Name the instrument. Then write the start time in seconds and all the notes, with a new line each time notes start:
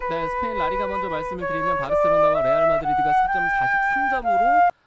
flute
0.00 B4
1.40 C#5
1.88 D5
2.34 E5
2.82 F#5
3.27 G5
4.23 F5